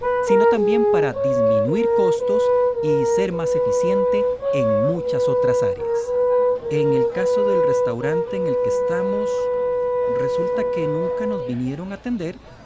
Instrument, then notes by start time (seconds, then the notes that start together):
horn
0.01 B4
0.27 A#4
0.54 G#4
1.12 C#5
1.67 A#4
2.19 B4
2.74 A#4
3.30 B4
4.39 C#5
4.94 B4
5.77 A#4
6.03 B4
6.62 A#4
7.12 B4
8.00 A#4
8.26 B4